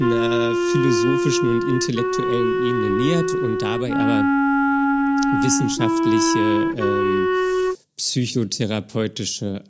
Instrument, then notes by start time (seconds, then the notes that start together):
clarinet
0.00 F4
1.94 F#4
3.86 C#4
5.76 E4
6.77 F#4